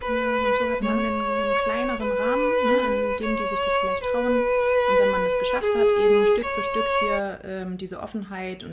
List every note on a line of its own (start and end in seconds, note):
0.01 0.81 B4
0.82 2.00 C#5
2.00 3.20 B4
3.22 4.01 C#5
4.01 5.60 B4
5.60 6.40 G#4
6.42 7.20 C#5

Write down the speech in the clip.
Ja, und so hat man einen, einen kleineren Rahmen, ne, Mhm. in dem die sich das vielleicht trauen. Und wenn man das geschafft hat, eben Stück für Stück hier ähm, diese Offenheit und